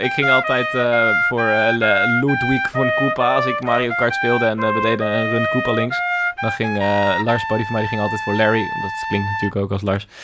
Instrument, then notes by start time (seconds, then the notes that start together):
trumpet
0.01 G5
0.21 F5
0.43 D#5
0.91 F5
1.36 G5
1.80 F5
2.27 G5
2.73 D#5
3.18 D5
3.64 D#5
3.89 F5
4.09 G5
4.57 C5
4.99 D#5
5.89 F5
6.36 G5
6.62 G#5
6.80 A#5
7.26 A5